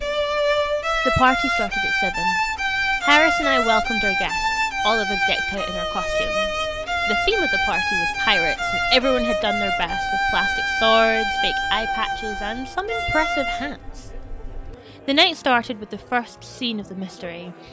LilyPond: \new Staff \with { instrumentName = "violin" } { \time 4/4 \tempo 4 = 140 d''2 e''4 f''4 | g''4 a''4 g''4 f''4 | e''8 f''8 g''4 a''4 g''4~ | g''4 dis''2. |
f''4 g''4 gis''4 g''4 | f''4 dis''4 f''4 g''4~ | g''1~ | g''2 f''2 | }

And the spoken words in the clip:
The party started at 7. Harris and I welcomed our guests, all of us decked out in our costumes. The theme of the party was pirates, and everyone had done their best with plastic swords, fake eye patches, and some impressive hats. The night started with the first scene of the mystery,